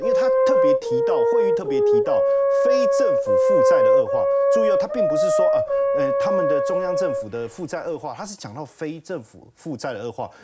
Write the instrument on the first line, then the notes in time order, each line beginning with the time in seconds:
horn
0.00 C5
0.81 A#4
1.64 G#4
2.04 C#5
3.25 C5
4.05 C#5
4.89 D#5
5.67 C#5